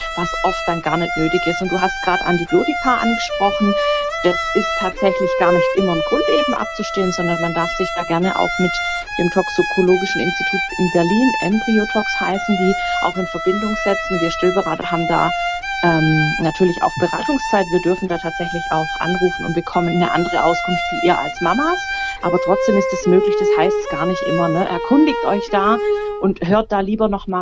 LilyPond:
\new Staff \with { instrumentName = "violin" } { \time 4/4 \tempo 4 = 73 e''4 f''4 g''4 f''4 | d''4 e''4 c''4 d''4 | e''2 f''4 gis''4 | g''4 a''4 g''4 f''4 |
e''2 f''4 g''4 | a''2 g''2 | f''2 g''4 c''4 | gis'4 cis''4 ais'4 gis'4 | }